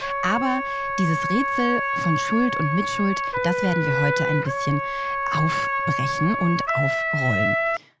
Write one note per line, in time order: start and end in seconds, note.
0.00 3.33 C#5
3.33 4.44 B4
4.45 6.67 C#5
6.67 7.77 E5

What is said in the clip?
Aber dieses Rätsel von Schuld und Mitschuld, das werden wir heute ein bisschen aufbrechen und aufrollen.